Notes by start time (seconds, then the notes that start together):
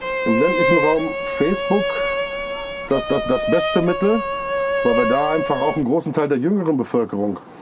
0.00 C5
0.96 C#5
2.90 D#5
3.86 C#5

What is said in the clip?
im ländlichen Raum Facebook das, das, das beste Mittel weil wir da einfach auch einen großen Teil der jüngeren Bevölkerung